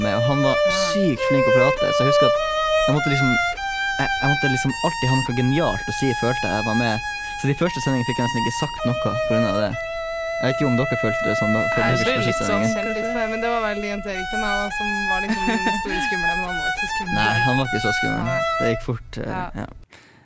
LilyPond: \new Staff \with { instrumentName = "violin" } { \time 4/4 \tempo 4 = 102 d''2 c''4 d''4 | dis''4 f''4 g''2 | ais''4 gis''2.~ | gis''4 ais''2 dis''4~ |
dis''8 e''2.~ e''8~ | e''1 | fis''4 gis''4 a''4 gis''4 | fis''8 gis''16 a''16 gis''4 fis''4 e''4 | }